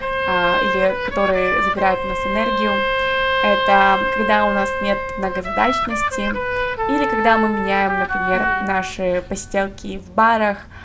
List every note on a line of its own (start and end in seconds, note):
0.00 0.88 C5
0.88 1.10 B4
1.10 1.33 C#5
1.34 1.76 D5
1.76 5.43 C5
5.43 5.88 E5
5.89 6.11 D5
6.11 6.33 C5
6.33 6.77 B4
6.77 7.86 A4
7.86 8.08 G4
8.08 8.97 F#4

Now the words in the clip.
а, или которые забирают у нас энергию. Это когда у нас нет многозадачности, или когда мы меняем, например, mm-hmm. наши посиделки в барах